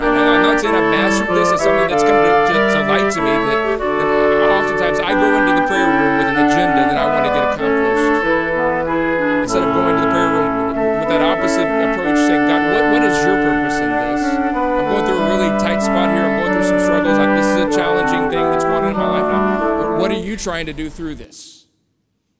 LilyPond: <<
  \new Staff \with { instrumentName = "flute" } { \time 4/4 \tempo 4 = 95 d''4 cis''4 d''8 e''8 f''4 | e''2 d''2 | g''2 fis''4 e''8 d''8 | cis''4 b'2 a'4~ |
a'4 e''2 fis''4~ | fis''1 | e''2 d''4 b'4 | a'4 g'4 fis'4 e'4 | }
  \new Staff \with { instrumentName = "oboe" } { \time 4/4 g'4 a'4. cis''8 d''4~ | d''4 cis''4 a'2 | g'4 a'2 b'4 | a'2 gis'4 e'4~ |
e'4 a'2.~ | a'2. b'4~ | b'4 a'2 g'4 | fis'4 e'4 d'2 | }
  \new Staff \with { instrumentName = "clarinet" } { \time 4/4 d'4 e'4 f'8 g'8 a'4 | ais'8 g'8 e'8 a'16 g'16 fis'2 | d'4 e'4 d'8 cis'8 b4 | cis'8 d'8 e'8 b8 e'8 d'8 cis'4~ |
cis'4. d'8 e'8 cis'8 d'4~ | d'1~ | d'4 cis'4 d'2~ | d'8 c'8 b8 a16 g16 a2 | }
  \new Staff \with { instrumentName = "bassoon" } { \time 4/4 ais4 a8 g8 f8 e8 d4 | g4 a4 d2 | b4 cis'4 d'4 gis4 | a4 e2 a,4~ |
a,4 a8 b8 cis'8 a8 d'4 | d2 d'8 cis'8 b8 a8 | g2 fis4 g4 | d4 e4 fis8 g8 a4 | }
>>